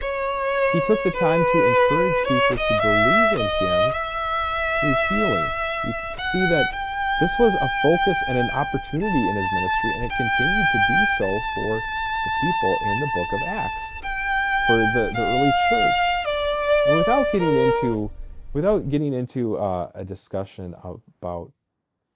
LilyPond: \new Staff \with { instrumentName = "violin" } { \time 4/4 \tempo 4 = 107 cis''2 b'2 | cis''8 dis''8 e''4 dis''4 e''4~ | e''2. fis''4 | g''1 |
a''2 g''2 | a''1~ | a''4 g''2 f''4~ | f''4 d''2 ais'4 | }